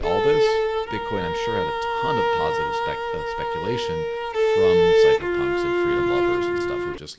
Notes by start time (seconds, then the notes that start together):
0.02 A4
0.86 A#4
4.33 A4
5.21 F4